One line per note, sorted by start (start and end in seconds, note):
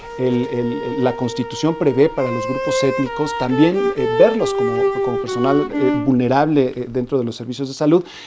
0.00 2.18 A#4
2.18 3.05 C5
3.05 3.49 A#4
3.49 3.71 A4
3.74 3.96 G4
3.96 4.39 A4
4.39 5.26 G4
5.26 5.70 F#4
5.70 6.14 D4